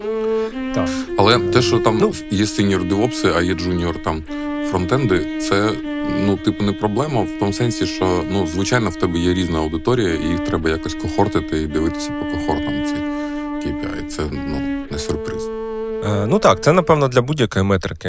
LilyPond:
\new Staff \with { instrumentName = "viola" } { \time 4/4 \tempo 4 = 113 a4 c'4 f'2 | dis'1 | d'4 dis'2 d'4 | dis'1~ |
dis'2. d'4 | dis'2 d'2~ | d'2. cis'4 | a1 | }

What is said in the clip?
Так. Але е, те, що там ну, є senior девопси, а є junior там фронтенди, це ну, типу, не проблема в тому сенсі, що ну, звичайно в тебе є різна аудиторія, і їх треба якось кохортити і дивитися по кохортам ці KPI. Це ну, не сюрприз. Е, Ну так, це напевно для будь-якої метрики.